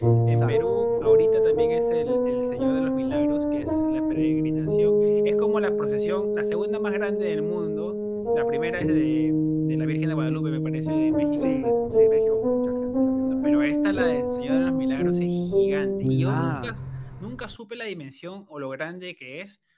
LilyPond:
\new Staff \with { instrumentName = "tuba" } { \time 4/4 \tempo 4 = 116 ais,4 ais4 a4 ais4 | b4 c'4 d'4 dis'4 | dis4 gis2.~ | gis1 |
ais4 dis2.~ | dis4 dis'8 d'8 c'8 ais8 a4 | b4 c'4 d'4 b4 | c'4 f4 g4 c4 | }